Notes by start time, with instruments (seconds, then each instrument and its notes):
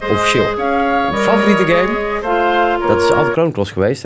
0.00 bassoon G#3, clarinet G#4, oboe C5, flute D#5
0.57 bassoon C#4, oboe C#5, flute F5
1.10 bassoon G3, clarinet A#4, flute D#5
1.68 bassoon G#3, clarinet G#4
2.21 bassoon A3, clarinet F4, oboe C5, flute F5
2.79 bassoon A#3, oboe A#4, flute C#5